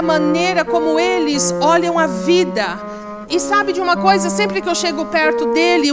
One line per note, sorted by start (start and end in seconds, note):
0.00 0.63 F3
0.65 1.30 A#3
1.32 1.95 F3
1.95 2.60 F#3
2.61 3.27 G#3
3.28 3.93 C#3
3.93 4.57 G3
4.57 5.20 G#3
5.20 5.85 A#3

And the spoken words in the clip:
maneira como eles olham a vida, e sabe de uma coisa, sempre que eu chego perto dele,